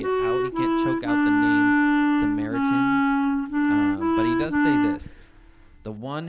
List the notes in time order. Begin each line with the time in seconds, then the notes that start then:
0.00 F#4
0.52 E4
1.04 D4
2.49 C#4
3.49 D4
3.97 E4
4.48 D4